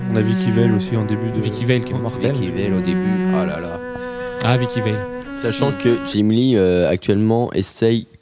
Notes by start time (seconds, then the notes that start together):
0.00 F#3
0.86 B2
2.62 F#3
3.51 B3
5.25 C#4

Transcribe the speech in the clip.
On a Vicky Vale aussi en début de. Vicky Vale qui est mortelle. Vicky Vale au début, oh là là. Ah, Vicky Vale. Sachant Mm. que Jim Lee euh, actuellement essaye